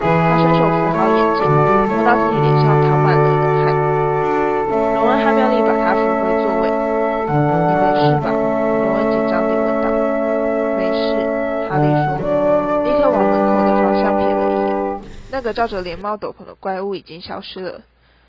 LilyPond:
<<
  \new Staff \with { instrumentName = "flute" } { \time 4/4 \tempo 4 = 128 b'2 cis''4 d''4 | cis''4 d''2.~ | d''2 e''2~ | e''2.~ e''8 fis''8~ |
fis''4. e''2~ e''8~ | e''1~ | e''4 fis''4 d''2 | b'1 | }
  \new Staff \with { instrumentName = "saxophone" } { \time 4/4 gis'2 a'2~ | a'1~ | a'1~ | a'1~ |
a'1~ | a'1~ | a'1 | g'1 | }
  \new Staff \with { instrumentName = "horn" } { \time 4/4 e'2. fis'4 | e'4 fis'2.~ | fis'2 cis'2~ | cis'2.~ cis'8 d'8~ |
d'4. cis'2~ cis'8~ | cis'1~ | cis'4 d'8. cis'16 d'2~ | d'1 | }
  \new Staff \with { instrumentName = "double bass" } { \time 4/4 e2 a4 d8 g8 | a4 d2.~ | d4 d'4 a2~ | a2.~ a8 d8 |
e8 fis8 d8 a2~ a8~ | a1~ | a4 d4 fis2 | g1 | }
>>